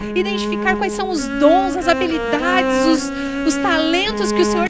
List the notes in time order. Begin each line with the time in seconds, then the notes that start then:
0.00 G#3
1.18 C#4
1.81 C4
2.10 A#3
2.39 C4
2.98 C#4
4.06 G#3